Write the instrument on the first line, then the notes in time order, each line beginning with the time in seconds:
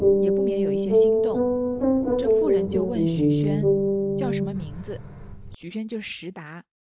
tuba
0.00 G3
0.89 A3
1.34 B3
1.80 C4
2.06 B3
2.24 A3
2.45 G3
2.72 F#3
2.94 E3
3.16 D3
3.61 G3